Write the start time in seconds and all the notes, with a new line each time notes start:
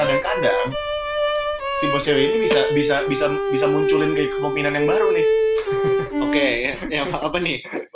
0.00 C5
0.25 B4
0.71 D5
1.59 C#5
2.06 A4
2.98 G4
4.77 A4
5.65 G4
6.10 D4